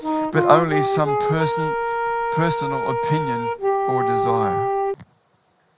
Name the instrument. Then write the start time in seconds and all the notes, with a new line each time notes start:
saxophone
0.00 D#4
0.31 F4
0.66 G4
1.01 G#4
1.35 A#4
3.57 G4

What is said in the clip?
but only some person, personal opinion or desire.